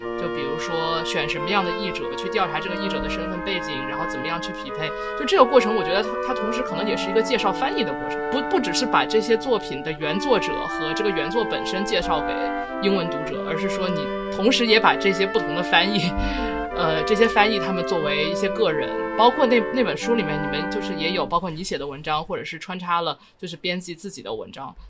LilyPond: <<
  \new Staff \with { instrumentName = "flute" } { \time 4/4 \tempo 4 = 90 d''2 c''4 cis''4 | dis''4 c''2 dis''4 | fis''4 d''4 e''4 fis''4~ | fis''2. a''4 |
g''2 f''4 e''4 | d''2 e''4 f''4~ | f''2 e''4 d''4 | c''2 b'2 | }
  \new Staff \with { instrumentName = "oboe" } { \time 4/4 ais'2 c''4 ais'4~ | ais'4 gis'2 b'4 | cis''4 b'4 a'2~ | a'2. d''4~ |
d''4 c''4 g'4. a'8 | b'2 a'2 | b'8 c''8 d''4. c''4 b'8 | a'2 g'2 | }
  \new Staff \with { instrumentName = "clarinet" } { \time 4/4 f'1 | dis'2. gis'4 | fis'2 cis'4 d'4~ | d'2. fis'4 |
e'2 d'4 e'8 f'16 fis'16 | g'2. f'8 e'8 | d'4 g'2~ g'8. f'16 | e'4 fis'4 d'2 | }
  \new Staff \with { instrumentName = "bassoon" } { \time 4/4 ais,4 ais4 a4 ais8 gis8 | g4 gis2. | ais4 b8 a8 g8 fis8 e8 d8~ | d2. d'4 |
e'4 a4 b4 c'4 | g2 cis'4 d'4 | g8 a8 b4 c'4 g4 | a4 d4 g2 | }
>>